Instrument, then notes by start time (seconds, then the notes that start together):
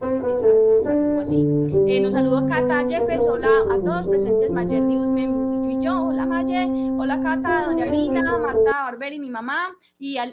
tuba
0.01 C4
0.22 B3
0.41 A3
0.85 D4
1.28 D3
1.72 G3
2.12 C4
2.53 B3
2.97 A#3
3.12 A#3 C4
3.43 A3
3.64 G3
3.81 F3
4.06 G3
4.26 A3
4.49 F3
4.68 C4
7.47 F4
7.65 E4
7.88 D4
8.07 C4
8.28 A#3
8.52 A3